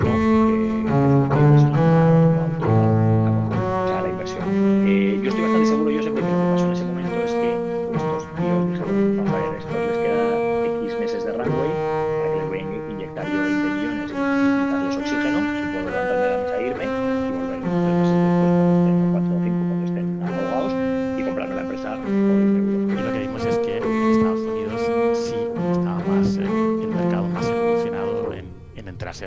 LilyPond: \new Staff \with { instrumentName = "double bass" } { \time 4/4 \tempo 4 = 68 a4 cis8 d8 e4 a,4 | fis4 g4 a4 f4 | ais4 dis8 f8 g8 dis8 ais4~ | ais4 dis2 d'4 |
cis'4 d'4 b4 c'4 | f2. c'4~ | c'4 g4 c'8 ais8 a4 | ais4 f8 g8 a8 f8 ais4 | }